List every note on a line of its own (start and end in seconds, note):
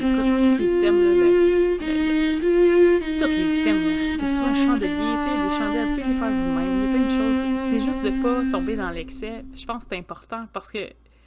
0.00 0.59 C4
0.59 1.79 F4
1.80 2.40 D#4
2.41 3.01 F4
3.01 4.19 D#4
4.19 4.79 C#4
4.82 5.99 D4
5.99 8.99 C4